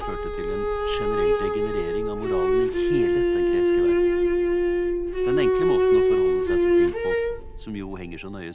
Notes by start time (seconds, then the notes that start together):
0.00 G#4
2.23 F#4
2.73 F4
5.13 F#4
6.46 F4
6.93 A#4